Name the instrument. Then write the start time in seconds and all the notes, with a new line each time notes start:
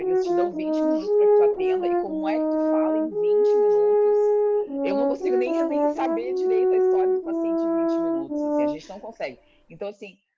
horn
0.00 F#4
0.24 F4
0.53 D#4
1.02 G#4
1.56 F#4
1.79 F4
2.08 D#4
3.11 G#4
4.67 C#4
5.20 F#4
5.45 E4
5.69 D4
5.96 E4
6.22 F#4
7.22 E4
8.29 D4